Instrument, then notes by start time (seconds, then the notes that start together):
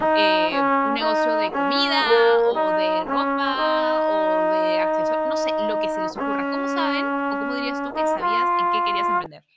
trombone
0.00 D#4
0.51 C#4
1.00 D#4
1.53 C#4
2.06 A#3
2.54 D#4
3.07 C#4
3.57 D#4
6.18 C#4
7.94 D#4
8.21 F4